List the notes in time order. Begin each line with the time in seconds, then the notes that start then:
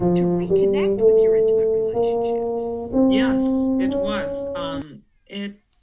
0.00 F3
0.49 G3
0.97 A3
1.94 A#3
2.93 C4
3.88 C#4